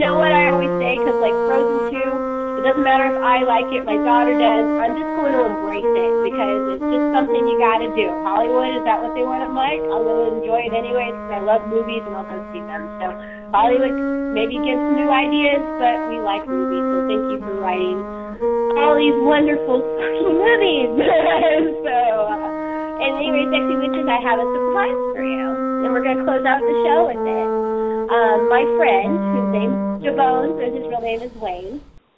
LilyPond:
\new Staff \with { instrumentName = "bassoon" } { \time 4/4 \tempo 4 = 62 f4 ais4 c'2 | d'4 dis'4 ais8 c'8 d'8 ais8 | dis'2 dis4 gis4~ | gis2 cis'4 d'4 |
dis'4 c'4 gis4 ais4 | dis2. dis'4 | c'4 b4 c'4. ais8 | a4 ais4 g4 dis4 | }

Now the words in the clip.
know what I always say, because, like, Frozen 2, it doesn't matter if I like it, my daughter does. I'm just going to embrace it because it's just something you got to do. Hollywood, is that what they want to like? I'm going to enjoy it anyways because I love movies and I'll go see them. So Hollywood maybe gives some new ideas, but we like movies. So thank you for writing all these wonderful fucking movies. so, uh, and anyway, Sexy Witches, I have a surprise for you, and we're going to close out the show with it. Um, my friend, whose name's Jabones, and his real name is Wayne,